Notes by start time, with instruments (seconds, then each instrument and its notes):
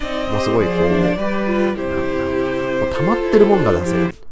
0.00 cello C4, viola D#4, violin D5 D#5
0.30 viola G4, violin C5
0.59 cello F3, viola G#4, violin D5
0.88 viola D4
1.16 cello G3, viola G4, violin B4
1.46 viola F4
1.74 cello C3, viola E4, violin G4 C5
2.94 cello F4, viola F4, violin A4
3.23 cello E4
3.50 cello D4
3.79 cello F3, viola E4, violin G4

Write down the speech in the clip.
もうすごいこう、な、なんだろうな、こう溜まってるもんが出せる。